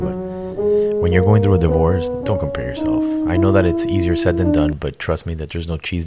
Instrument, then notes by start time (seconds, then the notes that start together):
tuba
0.00 F#3
0.56 G#3
1.11 A#3
1.67 B3
2.22 C#4
2.76 D#4
3.34 E4
4.43 D4